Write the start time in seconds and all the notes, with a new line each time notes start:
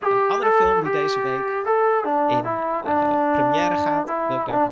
0.01 G4
0.42 A4
0.84 G4
1.65 A4
2.04 D4
2.43 E4
2.86 D4
4.07 E4
4.51 D4